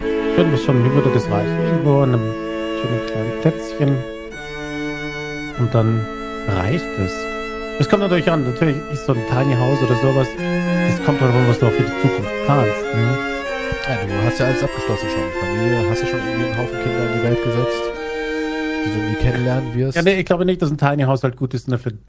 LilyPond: <<
  \new Staff \with { instrumentName = "violin" } { \time 4/4 \tempo 4 = 97 a'4 b'2 cis''4~ | cis''2. fis''4~ | fis''4 e''2.~ | e''2~ e''8. a''4~ a''16~ |
a''8. gis''4 fis''4 f''4 dis''16~ | dis''8. f''4 g''4 gis''4 ais''16~ | ais''8. a''4 g''4~ g''16 f''4 | d''4 g''2. | }
  \new Staff \with { instrumentName = "violin" } { \time 4/4 e'4. fis'8 gis'4 a'4~ | a'1~ | a'1~ | a'2~ a'8. cis''4~ cis''16~ |
cis''8. c''4 ais'4 gis'8 ais'8 c''16~ | c''8. cis''2 c''4~ c''16~ | c''1 | ais'1 | }
  \new Staff \with { instrumentName = "viola" } { \time 4/4 cis'4 b4 e'2~ | e'2. d'4~ | d'4 cis'2.~ | cis'2~ cis'8. e'4~ e'16~ |
e'8. f'8 dis'8 cis'8 dis'8 f'8 fis'8 gis'16~ | gis'4.~ gis'16 ais'4 e'8 f'8 g'16~ | g'16 e'8 f'4. e'8 f'4~ f'16~ | f'4 dis'2. | }
  \new Staff \with { instrumentName = "cello" } { \time 4/4 a4 gis4 e4 a4~ | a2. d4~ | d4 a2.~ | a1~ |
a8. f4 ais8 c'8 cis'4 gis16~ | gis8. cis'4 c'8 ais8 c'8 d'8 e'16~ | e'16 c'8 f'4 c'4 a4~ a16 | ais4 dis'2. | }
>>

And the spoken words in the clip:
Schön wär's schon. Mir würde das reichen. Irgendwo an einem schönen kleinen Plätzchen. Und dann reicht es. Es kommt natürlich an. Natürlich ist so ein Tiny House oder sowas. Das kommt darauf an, was du auch für die Zukunft planst. Ne? Ja, du hast ja alles abgeschlossen schon. Familie, hast ja schon irgendwie einen Haufen Kinder in die Welt gesetzt, die du nie kennenlernen wirst. Ja, nee, ich glaube nicht, dass ein Tiny House halt gut ist ne, für